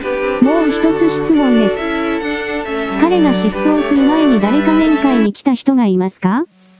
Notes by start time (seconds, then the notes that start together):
0.00 B3 D4 G4 B4
0.20 C4
0.42 D4 F#4 A4
0.68 E4
0.88 D3 F#4
1.33 D4 F#4 A4 D5
1.76 C#4 E4 E5
2.19 D4 F#5
2.64 A3 C#4 E5
2.90 G3
3.07 F#3 D4 D5
3.52 G3 G4 B4
3.75 A3 C#5
3.94 B3 F#4 D5
4.22 A3
4.39 G3 B4 E5
4.84 A3 C#4 A4
5.08 E4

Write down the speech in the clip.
もう一つ質問です。彼が失踪する前に誰か面会に来た人がいますか？